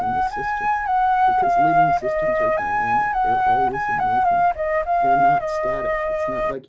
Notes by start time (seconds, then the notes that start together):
0.00 F#5
0.30 G#5
0.86 F#5
1.43 F5
2.01 D#5
2.57 G#5
3.13 F#5
3.72 G#5
3.99 F#5
4.24 F5
4.55 D#5
4.85 F5
5.40 D#5